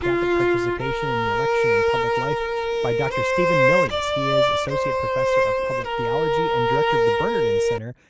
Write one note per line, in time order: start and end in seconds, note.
0.01 0.79 F4
0.79 3.10 A#4
3.10 3.88 C5
3.90 4.68 D5
4.69 5.84 C5
5.84 7.78 A#4